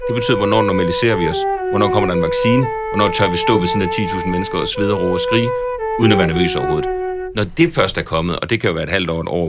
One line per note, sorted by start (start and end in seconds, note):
0.00 1.05 B4
1.07 1.31 A4
1.31 1.56 G4
1.56 2.09 F#4
2.11 2.62 B4
2.62 4.72 A4
4.74 5.78 B4
5.78 6.01 A4
6.01 6.28 G4
6.28 7.34 F#4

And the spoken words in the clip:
Det betyder, hvornår normaliserer vi os? Hvornår kommer der en vaccine? Hvornår tør vi stå ved sådan af 10.000 mennesker og svede, ro og skrige, uden at være nervøs overhovedet? Når det først er kommet, og det kan jo være et halvt år, et år,